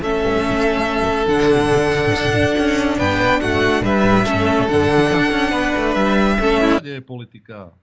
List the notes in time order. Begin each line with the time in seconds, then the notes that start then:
0.00 A3 C#4 A4 E5
1.26 D3 D4 F#5
2.13 D4
2.58 C#4
2.97 B3 B4 G5
3.40 A3 F#4 F#5
3.82 G3 B4 E5
4.24 A3 C#4 A4
4.68 D3 D4 F#5
5.12 D4
5.31 C#4
5.50 B3 B4
5.76 A3
5.93 G3 E5
6.39 A3 C#4 A4
6.61 E4